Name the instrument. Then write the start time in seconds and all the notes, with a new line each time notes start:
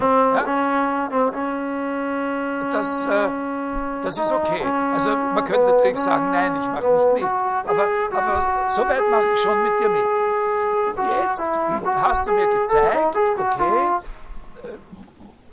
trombone
0.00 C4
0.45 C#4
1.10 C4
1.32 C#4
4.15 D#4
4.62 C#4
5.49 B3
5.93 C#4
6.79 B3
7.20 F#4
7.66 G#4
8.10 F#4
8.97 G#4
10.96 F#4
11.38 E4
11.84 F#4
12.26 G#4
12.68 A4
12.93 D#4
13.14 G#4
13.36 F#4
13.58 F4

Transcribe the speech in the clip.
Ja? Das, äh, das ist okay. Also man könnte natürlich sagen, nein, ich mache nicht mit. Aber, aber so weit mache ich schon mit dir mit. Und jetzt hast du mir gezeigt, okay, äh,